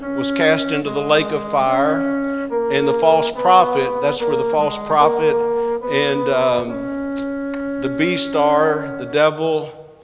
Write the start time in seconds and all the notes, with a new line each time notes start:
0.00 C#4
0.84 G#3
1.65 C#4
2.49 A#3
3.34 B3
4.18 A#3
4.57 G#3
4.98 A#3
5.80 B3
6.67 C#4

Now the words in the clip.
was cast into the lake of fire, and the false prophet, that's where the false prophet and um, the beast are, the devil,